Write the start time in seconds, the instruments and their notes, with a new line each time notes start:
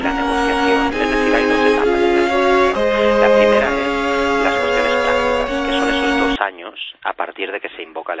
0.00 cello A#3, viola C#4, violin A#4 F#5
0.91 cello C4, viola D#4, violin G#4 G#5
1.82 cello C#4, viola F4, violin F5
2.29 viola F#4, violin C#5
2.74 cello G#3, viola G#4, violin C5 D#5
3.64 cello C#4, violin C#5 F5
4.57 cello B3
5.46 cello A#3, viola C#4, violin F#5